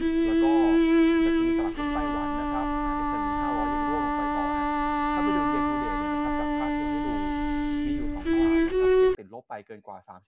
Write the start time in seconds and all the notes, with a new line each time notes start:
0.00 E4
1.77 D4
8.25 E4
8.70 F#4